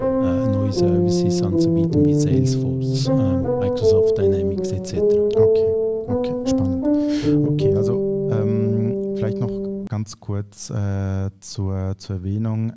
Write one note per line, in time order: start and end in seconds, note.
0.00 0.75 C4
0.75 1.51 F3
1.51 1.88 E3
1.92 2.29 D3
2.29 3.04 C3
3.05 3.43 C4
3.44 3.80 B3
3.80 4.18 A3
4.18 4.55 G3
4.55 4.93 F#3
4.95 5.32 G#3
5.32 6.08 A3
6.08 6.44 B3
6.44 6.82 C4
6.82 7.20 D4
7.22 7.58 D3
7.58 9.86 G3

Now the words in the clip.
äh, neue Services anzubieten wie Salesforce, äh, Microsoft Dynamics etc. Okay, okay, spannend. Okay, also ähm, vielleicht noch ganz kurz äh, zur, zur Erwähnung.